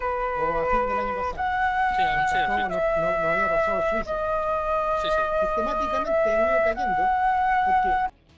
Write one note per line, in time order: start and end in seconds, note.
0.00 1.33 B4
1.36 2.69 F#5
2.69 4.04 E5
4.05 6.05 D#5
6.05 6.73 E5
6.74 8.09 F#5